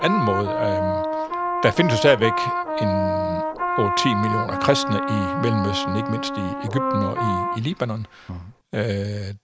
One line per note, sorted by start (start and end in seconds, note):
0.00 0.44 F4
0.44 1.29 D#4
1.29 1.74 F4
1.75 2.19 D#4
2.21 2.66 F4
2.66 3.55 D#4
3.59 4.47 F4
4.47 6.71 C#4
6.72 7.15 C4
7.15 7.60 F4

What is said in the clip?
anden måde. Ehm der findes jo stadigvæk en 8-10 millioner kristne i Mellemøsten, ikke mindst i Egypten og i, i Libanon. Uh -huh. Øh,